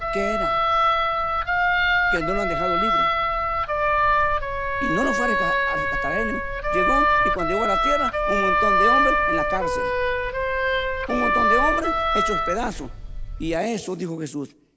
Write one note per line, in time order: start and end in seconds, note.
0.00 1.45 E5
1.45 2.19 F5
2.20 3.67 E5
3.67 4.40 D5
4.40 6.62 C#5
6.62 7.36 D5
7.37 8.11 E5
8.12 9.60 D5
9.60 10.32 B4
10.32 11.06 C5
11.08 11.82 D5
11.82 12.56 E5